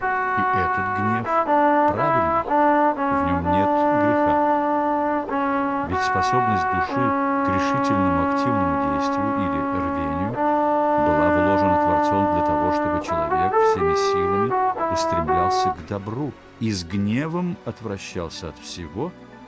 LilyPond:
\new Staff \with { instrumentName = "trombone" } { \time 4/4 \tempo 4 = 122 fis'2~ fis'8 e'8 d'4 | e'4 d'4 cis'4 d'4~ | d'2~ d'8. cis'4~ cis'16 | fis'2 cis'2~ |
cis'1~ | cis'4 d'2.~ | d'2~ d'8 e'8 fis'8 a'8 | g'4. fis'8 e'4 fis'4 | }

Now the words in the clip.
И этот гнев правильный, в нем нет греха. Ведь способность души к решительному активному действию или рвению была вложена Творцом для того, чтобы человек всеми силами устремлялся к добру и с гневом отвращался от всего,